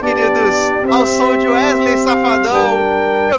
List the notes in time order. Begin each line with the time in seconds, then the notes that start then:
0.00 B3 D4 G4 D5
0.82 C4 E5
2.06 F5
2.50 G3 D4 A#4 G5